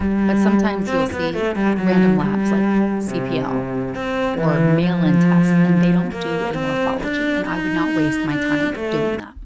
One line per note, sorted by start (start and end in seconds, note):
0.00 0.87 G3
0.87 1.08 C4
1.12 1.33 B3
1.33 1.55 A3
1.55 1.76 G3
1.76 2.20 F#3
2.22 3.07 G3
3.07 3.94 C3
3.94 4.38 C4
4.38 4.82 E3
4.82 6.11 F3
6.11 6.54 A#3
6.54 6.98 C4
7.03 7.45 D4
7.45 8.30 D#4
8.30 8.74 D4
8.75 9.19 A3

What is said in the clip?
but sometimes you'll see random labs like CPL or mail in tests, and they don't do a morphology. And I would not waste my time doing that.